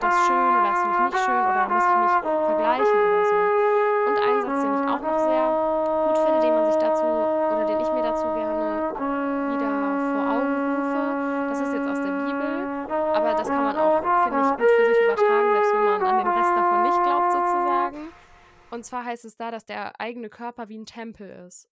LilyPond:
\new Staff \with { instrumentName = "trombone" } { \time 4/4 \tempo 4 = 107 f'2 fis'4 f'4 | dis'4 gis'2. | cis'4 dis'2.~ | dis'1 |
cis'1~ | cis'2. dis'4 | cis'8 dis'8 f'8 cis'8 ais'4 gis'4~ | gis'8 fis'8 f'2. | }